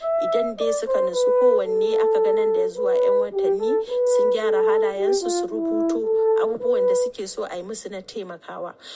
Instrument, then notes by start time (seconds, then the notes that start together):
horn
0.00 E5
0.57 D5
0.86 C5
1.12 B4
1.64 A4
2.74 B4
3.31 G4
3.59 A4
3.87 B4
4.40 A4
4.95 G4
5.21 F4
5.48 E4
6.02 A4
6.59 B4